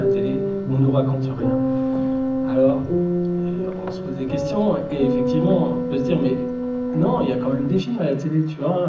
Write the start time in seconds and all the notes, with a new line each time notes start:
0.00 G3
0.66 C3
1.41 C4
2.89 F3
3.56 F#3
4.29 C#4
4.99 B3